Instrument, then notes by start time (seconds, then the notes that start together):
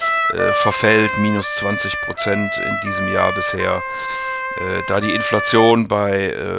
trumpet
0.00 E5
0.38 D5
0.70 C5
1.42 D5
2.16 E5
2.84 D5
3.58 C5
5.00 D5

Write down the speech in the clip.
äh, verfällt minus 20 Prozent in diesem Jahr bisher. Äh, da die Inflation bei